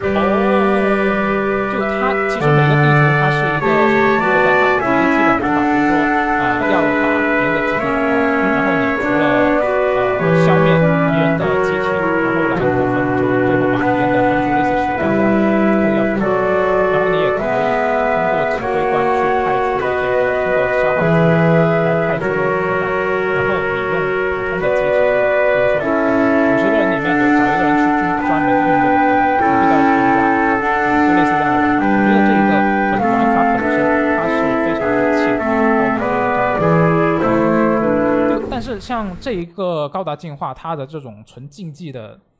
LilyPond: <<
  \new Staff \with { instrumentName = "flute" } { \time 4/4 \tempo 4 = 50 d''4. e''8 fis''4 a''4 | gis''8 fis''4 e''2 d''8~ | d''8 cis''8 d''16 e''16 cis''4 b'4 fis''8~ | fis''8 e''4 d''4 e''4 fis''8~ |
fis''8 dis''4 e''4 cis''4.~ | cis''8 d''4 e''4 fis''4 g''8~ | g''4. fis''4 g''4 f''8 | e''2 d''4 c''8 b'8 | }
  \new Staff \with { instrumentName = "trumpet" } { \time 4/4 b'2 d''4 cis''8 d''8 | e''8 a'4 b'4 cis''4. | b'4. ais'4 fis'4 b'8~ | b'4. a'4 b'4 cis''8~ |
cis''8 b'2 ais'4.~ | ais'8 b'4 a'2 b'8~ | b'8 a'2 b'4 a'8~ | a'4 gis'8 a'8 b'8 gis'8 e'4 | }
  \new Staff \with { instrumentName = "clarinet" } { \time 4/4 g'2 a'4 g'8 fis'8 | e'8 d'2 cis'4 d'8 | fis'8 g'8 cis'8 fis'8 e'8 d'4.~ | d'8 e'4 fis'4 b4 fis'8~ |
fis'4. gis'4 fis'4.~ | fis'4. e'4 d'4.~ | d'8 e'4 d'2 c'8 | d'8 e'8 d'8 c'8 b8 e'4 d'8 | }
  \new Staff \with { instrumentName = "double bass" } { \time 4/4 g2 d4 a8 b8 | cis'8 d'4 gis4 ais4 b8~ | b8 e4 fis4 b,4 b8~ | b8 g4 fis4 gis4 ais8~ |
ais8 b4 e4 fis4.~ | fis8 b4 cis'4 d'4 b8~ | b8 cis'4 d'4 g4 a8 | b8 c'8 b8 a8 gis8 e8 a4 | }
>>